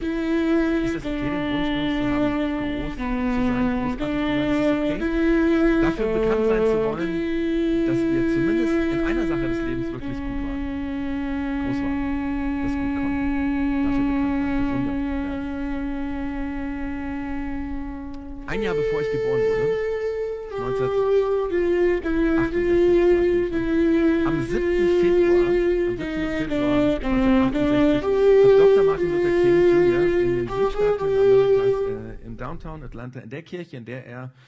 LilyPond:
\new Staff \with { instrumentName = "viola" } { \time 4/4 \tempo 4 = 60 e'4 d'2 b4 | d'4 e'4 a4 e'4~ | e'2 cis'2~ | cis'1~ |
cis'2~ cis'8 a'4.~ | a'8 g'4 f'8 e'8 f'4 e'8~ | e'8 f'4. dis'8 d'8 c'8 d'8 | g'4 f'4. g'16 gis'16 g'4 | }